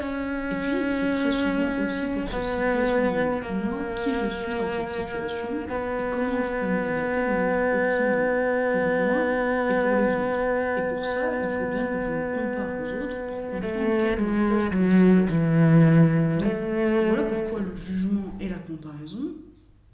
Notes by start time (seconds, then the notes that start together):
0.00 C#4
2.32 B3
3.42 A#3
5.69 B3
13.62 A3
14.17 G#3
14.71 F#3
15.29 E3
16.43 A3